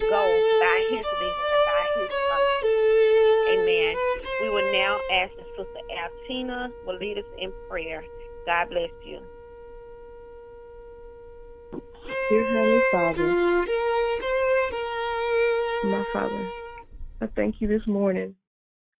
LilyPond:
\new Staff \with { instrumentName = "violin" } { \time 4/4 \tempo 4 = 114 a'2 d''2 | cis''4 a'2~ a'8 b'8 | c''2 ais'2~ | ais'1~ |
ais'1~ | ais'2. c''4~ | c''4 f'4 ais'4 c''4 | ais'1 | }